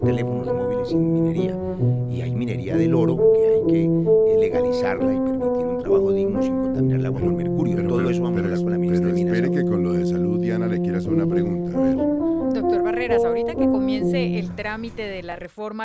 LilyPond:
\new Staff \with { instrumentName = "tuba" } { \time 4/4 \tempo 4 = 133 b,4 b4 e4 fis4 | b,2 e4 a4 | e4 a4 b4 c'4 | b4 g4 c'4 c4 |
f1~ | f1~ | f8 e8 f4 c'8 d'8 e'8 c'8 | f'4 ais4 c'4 f4 | }